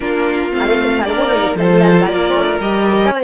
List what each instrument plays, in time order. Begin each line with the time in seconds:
0.00 cello A#3, viola D4, violin F4 A#4
0.51 cello A3, viola C4, violin F5
1.02 cello A#3, viola D4, violin A#4 D5
1.30 viola D#4
1.55 cello F3, viola F4, violin A4 C5
2.06 cello A#3, violin A#4 D5
2.33 cello A3
2.60 cello G3, viola G4, violin D#5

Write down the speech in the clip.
A veces alguno ni salía al balcón y estaba